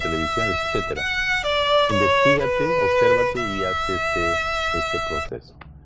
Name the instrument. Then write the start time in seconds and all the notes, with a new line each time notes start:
violin
0.00 E5
0.95 F#5
1.43 D5
1.90 C#5
2.38 B4
3.36 E5